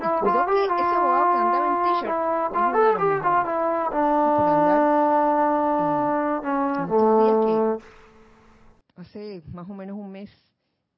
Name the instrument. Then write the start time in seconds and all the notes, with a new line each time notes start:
trombone
0.00 E4
0.25 F4
0.47 G4
0.68 F4
2.05 E4
2.54 F4
2.73 A4
2.98 G4
3.23 F4
3.45 E4
3.91 D4
6.42 C#4
6.88 A3